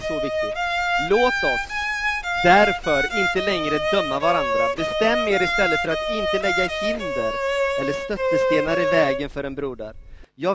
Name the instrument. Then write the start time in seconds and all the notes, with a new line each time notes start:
violin
0.00 D#5
0.55 F5
1.10 G5
1.69 G#5
2.23 F5
2.83 F#5
3.09 F5
3.35 D#5
4.20 C#5
4.77 D#5
5.30 F5
5.89 D#5
6.43 F5
6.68 D#5
6.99 C#5
8.16 C5
8.67 C#5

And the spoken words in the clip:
så viktigt. Låt oss därför inte längre döma varandra. Bestäm er istället för att inte lägga hinder eller stöttestenar i vägen för en broder. Jag